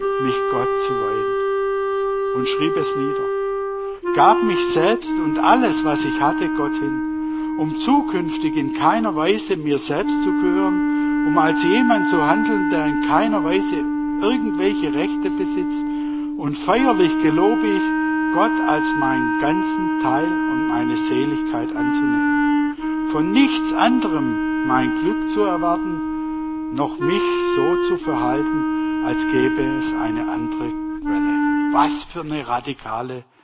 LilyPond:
\new Staff \with { instrumentName = "clarinet" } { \time 4/4 \tempo 4 = 60 g'1 | f'4 dis'2.~ | dis'2 d'2~ | d'1~ |
d'8. dis'2.~ dis'16~ | dis'4.~ dis'16 d'4 dis'4~ dis'16~ | dis'2. f'4 | dis'2. d'4 | }